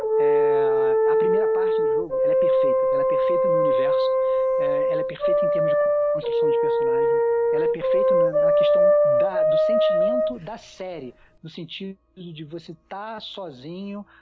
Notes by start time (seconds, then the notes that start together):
0.00 A4
2.09 C5
5.19 D5
6.23 A#4
7.80 C5
8.32 D5
9.32 D#5